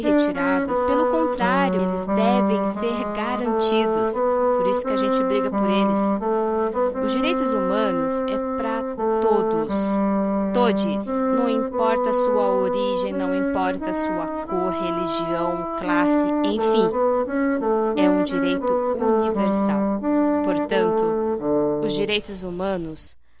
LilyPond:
\new Staff \with { instrumentName = "bassoon" } { \time 4/4 \tempo 4 = 87 d'8 cis'8 b4 fis4 g4 | gis4 a4 b4 c'4 | g4 a8. b16 c'2~ | c'4 a4 g2 |
c'4 b2 cis'4 | dis'4 e'2 d'4 | a8 b8 cis'8 a8 d'8 cis'8 b8 a8 | g4 d'4 a4 d4 | }